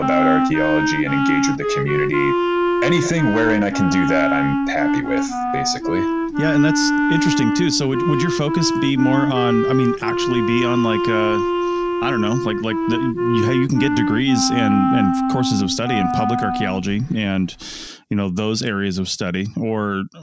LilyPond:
\new Staff \with { instrumentName = "clarinet" } { \time 4/4 \tempo 4 = 114 c'4 dis'4 cis'4 gis'8 fis'8 | f'2 dis'4 cis'4~ | cis'4 d'8 cis'8 b4 e'4 | d'2. f'4 |
e'4 d'8. g'4~ g'16 f'4~ | f'1 | e'4 f'4 d'4 c'4~ | c'2 b2 | }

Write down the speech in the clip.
about archaeology and engage with the community. Anything wherein I can do that, I'm happy with, basically. Yeah, and that's interesting too. So would would your focus be more on I mean actually be on like uh I don't know, like like the, you you can get degrees and and courses of study in public archaeology and you know those areas of study or